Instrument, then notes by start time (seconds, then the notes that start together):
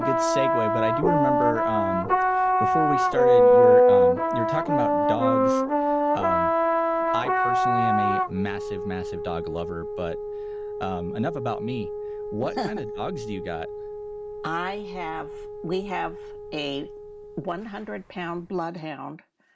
trombone
0.00 E4
1.05 D4
1.54 E4
2.09 F#4
3.13 B3
4.15 E4
4.66 D4
5.17 C4
5.68 D4
6.22 E4
7.26 F#4
8.28 G#4